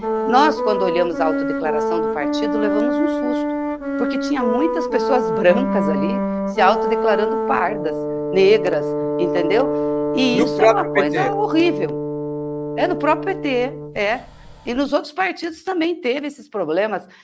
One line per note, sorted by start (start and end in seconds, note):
0.00 0.54 A3
0.54 1.09 B3
1.11 1.62 C#4
1.62 2.17 A3
2.18 3.79 D4
3.79 4.33 C#4
4.36 4.89 B3
4.89 5.43 A3
5.47 6.54 G3
6.54 7.63 A3
7.64 13.91 D3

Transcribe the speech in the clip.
Nós, quando olhamos a autodeclaração do partido, levamos um susto porque tinha muitas pessoas brancas ali se autodeclarando pardas, negras, entendeu? E no isso é uma coisa PT. horrível. É no próprio PT, é. E nos outros partidos também teve esses problemas.